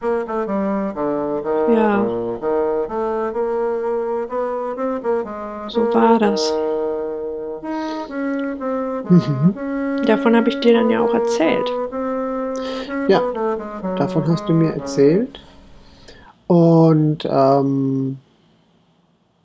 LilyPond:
\new Staff \with { instrumentName = "bassoon" } { \time 4/4 \tempo 4 = 126 ais8 a8 g4 d4 dis4 | ais,4 dis4 a4 ais4~ | ais4 b4 c'8 ais8 gis4 | ais4 dis2. |
dis'4 cis'4 c'4 gis4 | cis'2~ cis'8 b8 ais4 | b4 c'2 cis'8 b8 | a8 gis8 fis4 gis4 cis4 | }